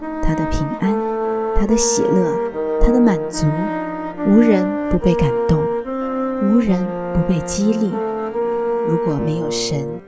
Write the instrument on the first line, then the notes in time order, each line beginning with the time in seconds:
bassoon
0.00 D#4
0.81 A3
1.67 A#3
2.52 D#3
3.31 D#4
4.16 D4
5.00 A#3
5.83 C4
6.65 F3
7.90 A3
8.32 A#3
9.14 A#2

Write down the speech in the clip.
他的平安、他的喜乐、他的满足，无人不被感动，无人不被激励。如果没有神